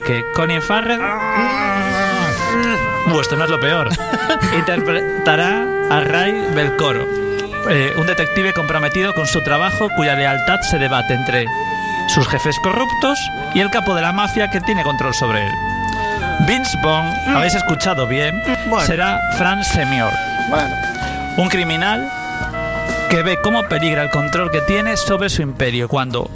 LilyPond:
\new Staff \with { instrumentName = "trumpet" } { \time 4/4 \tempo 4 = 76 ais'4. c''8 d''4 c''4 | ais'4 a'4 g'2~ | g'4. d''2 dis''8~ | dis''8 f''4 g''4 a''4 ais''8~ |
ais''8 g''2 a''4.~ | a''8 g''4. f''8 e''4. | f''8 g''2 fis''4.~ | fis''8 e''4 d''8 e''4 d''4 | }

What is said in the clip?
que Colin Farrell, Uh, esto no es lo peor, interpretará a Ray Belcoro, eh, un detective comprometido con su trabajo cuya lealtad se debate entre sus jefes corruptos y el capo de la mafia que tiene control sobre él. Vince Vaughn, habéis escuchado bien, Bueno. será Frank Semior, Bueno, un criminal que ve cómo peligra el control que tiene sobre su imperio cuando